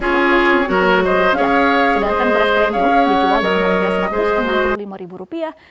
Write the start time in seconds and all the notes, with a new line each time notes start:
0.00 C#4 F4 G#4 C#5
0.65 F#3 F#4 A#4
1.04 C5 D#5
1.32 C#4 G#4 C#5 F5
2.03 G#3 C5 D#5
2.72 C#4 C#5 F5
3.04 F#5
3.41 F#3 A#4 D#5
4.10 G#3 G#4 C5
4.44 F#4